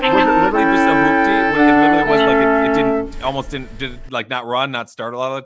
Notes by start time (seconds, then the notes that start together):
0.00 C4 D#4 C5 A5
0.26 A#4
0.51 C#4 E4 A4 G5
1.53 D4 F#5
2.05 A3 C#4 E5